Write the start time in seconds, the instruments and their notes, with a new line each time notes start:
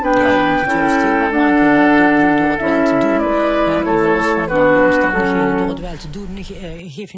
0.00 bassoon B3, clarinet D4, oboe B4, flute G5
0.64 bassoon C#4, clarinet E4, oboe A4
1.31 bassoon D4, clarinet D4, flute F#5
2.58 bassoon C#4, clarinet E4, flute E5
3.19 bassoon G#3, oboe B4, flute D5
3.84 bassoon A3, oboe A4, flute C#5
4.47 bassoon B3, clarinet D4, oboe F#4, flute B4
5.12 bassoon F#3, clarinet C#4, flute A4